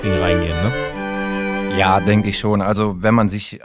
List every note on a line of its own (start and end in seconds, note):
0.00 0.46 D4
0.00 0.24 F#4
0.00 0.47 A4
0.00 0.48 D5
0.24 0.47 E4
0.47 0.93 D3
0.47 2.34 D4
0.47 0.70 D5
0.47 0.95 F#5
0.71 0.91 C5
0.91 2.32 G3
0.91 2.30 B4
0.91 2.33 G5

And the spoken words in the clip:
Ding reingehen, ne? Ja, denke ich schon. Also wenn man sich